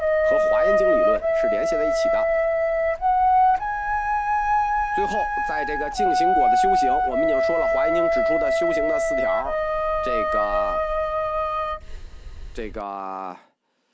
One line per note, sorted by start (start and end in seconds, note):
0.00 1.18 D#5
1.20 2.97 E5
2.98 3.57 F#5
3.59 5.93 G#5
5.93 7.10 F#5
7.10 9.44 E5
9.44 11.80 D#5